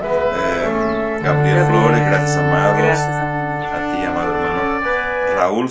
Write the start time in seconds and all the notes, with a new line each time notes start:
0.00 G#3 B3 B4 E5
0.33 E4
0.62 A3 C#4 A4
1.21 D3 D4 F#5
3.62 D4
4.21 A4 D5
4.52 C#4
4.81 B3 B4 G#5